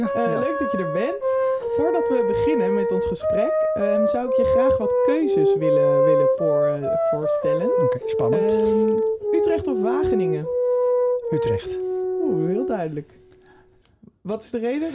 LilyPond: \new Staff \with { instrumentName = "horn" } { \time 4/4 \tempo 4 = 150 cis''2. c''4 | ais'1 | dis''4. d''4 c''4. | b'4 g'4 c''2 |
d''4 e''4 d''8 c''8 b'4 | a'2. gis'4 | fis'2 b'2 | ais'4 fis'2. | }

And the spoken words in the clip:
Uh, ja. Leuk dat je er bent. Voordat we beginnen met ons gesprek, um, zou ik je graag wat keuzes willen, willen voor, uh, voorstellen. Oké, okay, spannend. Um, Utrecht of Wageningen? Utrecht. Oeh, heel duidelijk. Wat is de reden?